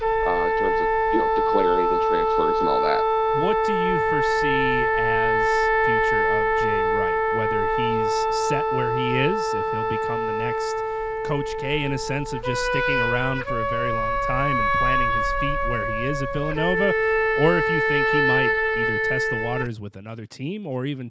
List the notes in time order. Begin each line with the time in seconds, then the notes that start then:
0.00 A4
12.43 B4
13.45 C#5
16.55 A4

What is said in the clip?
uh, in terms of you know declaring and transfers and all that. What do you foresee as future of Jay Wright? Whether he's set where he is, if he'll become the next Coach K in a sense of just sticking around for a very long time and planting his feet where he is at Villanova, or if you think he might either test the waters with another team or even